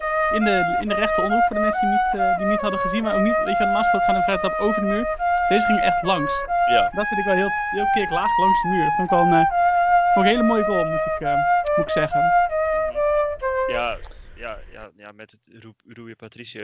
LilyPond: \new Staff \with { instrumentName = "flute" } { \time 4/4 \tempo 4 = 139 dis''4 f''4 dis''4 f''8 dis''8 | fis''4 f''8 dis''8 cis''4 dis''4 | f''2 dis''2 | f''2 cis''4 f''4 |
gis''2 g''8 gis''16 g''16 ais''4 | gis''4 g''4 f''2 | dis''2 f''4 d''8 dis''8 | f''4 dis''4 d''4 c''4 | }